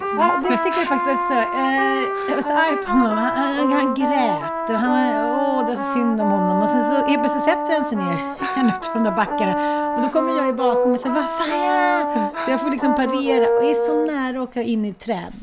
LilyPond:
\new Staff \with { instrumentName = "trombone" } { \time 4/4 \tempo 4 = 136 g'8 f'8 e'4 f'2 | g'4. d'8 g'8 f'8 e'4 | c'4 d'4 e'4 d'4~ | d'4 cis'4 d'2~ |
d'2 cis'4 fis'4 | e'4 d'2 c'4 | b4 e'4 d'2 | e'4 d'8 c'8 ais2 | }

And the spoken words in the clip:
Ja, det tycker jag faktiskt också. Eh, jag var så arg på honom. Han, han, han grät. Och han, åh, det var så synd om honom. Och sen så helt plötsligt sätter han sig ner en av de där backarna. Och då kommer jag ju bakom och säger, vad fan? Så jag får liksom parera och är så nära att åka in i ett träd.